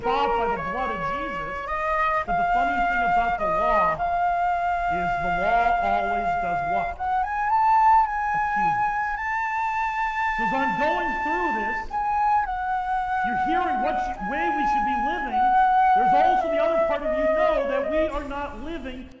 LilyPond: \new Staff \with { instrumentName = "flute" } { \time 4/4 \tempo 4 = 106 ais'4 cis''2 dis''4 | f''2 dis''4 f''4~ | f''1~ | f''16 fis''8 gis''8 a''4 gis''4.~ gis''16~ |
gis''16 a''2.~ a''8.~ | a''4 gis''4 fis''2~ | fis''4 gis''2 fis''4~ | fis''4 e''4 dis''4 cis''8 dis''8 | }